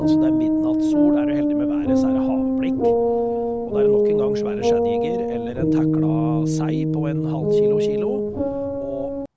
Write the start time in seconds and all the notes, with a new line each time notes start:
0.00 D#4
0.91 D4
1.85 C4
2.80 A#3
3.70 G#3
4.61 A#3
5.58 D#3
7.41 G#3
8.36 C#4